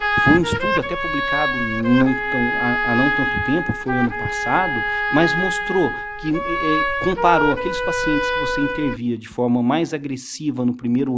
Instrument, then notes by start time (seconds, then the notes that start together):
oboe
0.00 G#4
0.43 A#4
0.59 C5
0.82 C#5
1.83 C5
2.04 G#4
3.86 G4
4.09 G#4
6.33 C#5
7.16 A#4
7.55 B4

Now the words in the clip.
Foi um estudo até publicado não tão, há, não tanto tempo, foi ano passado, mas mostrou que é, comparou aqueles pacientes que você intervia de forma mais agressiva no primeiro